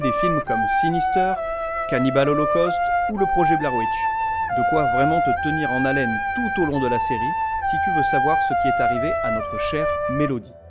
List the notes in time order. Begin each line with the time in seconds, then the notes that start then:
0.00 D5
0.46 G5
0.90 F#5
1.35 E5
2.23 D5
2.66 F5
3.16 G5
3.59 A5
4.48 F5
5.36 G5
6.73 A5
7.61 G5
8.50 F5
8.94 E5
9.39 D5